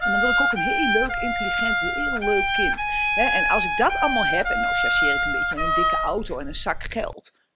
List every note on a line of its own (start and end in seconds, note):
0.00 0.55 F5
0.55 1.09 G5
1.09 2.20 F5
2.20 2.76 G5
2.77 3.88 G#5
3.88 4.44 G5
4.44 5.55 F5
5.56 6.11 D#5